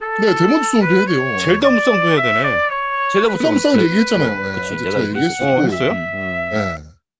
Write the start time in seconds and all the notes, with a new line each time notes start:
0.00 A4
0.81 B4
1.06 C#5
1.63 D5
2.16 E5
2.43 D5
2.70 C#5
3.27 B4
5.14 F#5
5.71 E5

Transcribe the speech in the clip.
네 Demon's Souls도 해야 돼요. Zelda 무쌍도 해야 되네. Zelda 무쌍 싸움 얘기했잖아요. 네, 그치, 아직 내가 제가 얘기했어. 어 또, 했어요? 음. 음. 네.